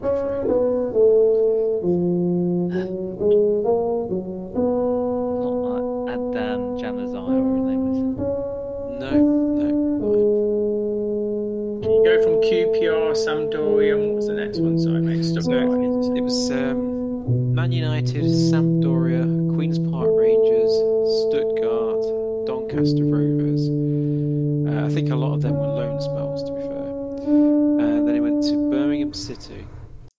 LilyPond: \new Staff \with { instrumentName = "tuba" } { \time 4/4 \tempo 4 = 66 cis'8 b8 a4 f4 fis8 gis8 | ais8 fis8 b2. | c'4 cis'4 d'4 gis4~ | gis4 a2 gis4 |
e4 b2 b,4 | e2 a2~ | a4 d2. | cis'2 d'2 | }